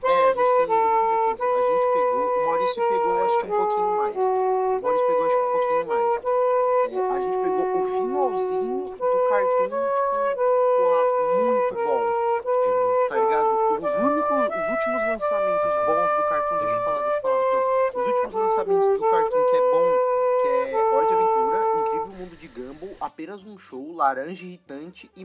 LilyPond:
\new Staff \with { instrumentName = "saxophone" } { \time 4/4 \tempo 4 = 87 c''8 b'8 a'4 b'2 | ais'4 gis'4 fis'4 b'4~ | b'8 ais'8 b'4 fis'2~ | fis'4 b'4 cis''4 b'4~ |
b'4 ais'4 b'4 a'4 | d''4 e''4 d''2~ | d''4 c''4 b'8 a'8 g'8 a'8 | b'2 a'2 | }